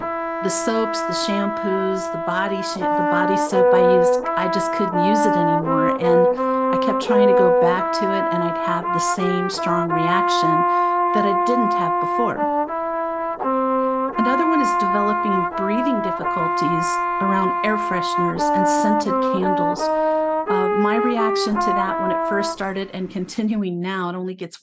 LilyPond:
\new Staff \with { instrumentName = "trombone" } { \time 4/4 \tempo 4 = 85 e'1 | d'4 b4 e'4 d'4 | c'8 b8 c'4 b4 e'4~ | e'8 f'8 g'8 e'8 f'2~ |
f'4. d'8 e'4 c'4 | f'2 e'4 f'4~ | f'2 d'4 c'8 d'8 | dis'4 gis'4 g'8 f'8 e'4 | }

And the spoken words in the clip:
The soaps, the shampoos, the body sh- the body soap I used, I just couldn't use it anymore. And I kept trying to go back to it, and I'd have the same strong reaction that I didn't have before. Another one is developing breathing difficulties around air fresheners and scented candles. Uh, my reaction to that when it first started and continuing now, it only gets